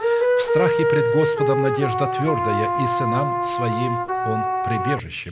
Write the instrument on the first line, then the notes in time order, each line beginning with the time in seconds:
trombone
0.00 A#4
0.20 B4
0.46 A#4
1.37 G#4
1.81 F#4
2.26 F4
4.07 F#4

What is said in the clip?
В страхе пред Господом надежда твердая, и сынам своим Он прибежище.